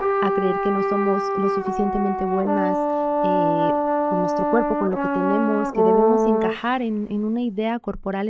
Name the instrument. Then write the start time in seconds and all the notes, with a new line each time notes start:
trombone
0.00 G4
1.64 F#4
2.44 D4
4.92 C#4
5.73 A3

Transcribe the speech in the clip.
a creer que no somos lo suficientemente buenas eh, con nuestro cuerpo, con lo que tenemos, que debemos encajar en, una idea corporal